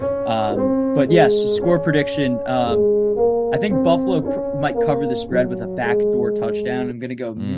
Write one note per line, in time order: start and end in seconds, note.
0.00 0.53 C#4
0.55 1.07 C4
1.07 1.60 G#3
1.60 2.67 C#4
2.67 3.16 G#3
3.16 3.69 A#3
3.70 4.23 C4
4.25 4.74 C#4
4.74 5.27 A#3
5.30 5.82 F#3
5.82 6.88 G#3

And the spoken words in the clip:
Um, but yes, score prediction. Um, I think Buffalo pr- might cover the spread with a backdoor touchdown. I'm going to go mm.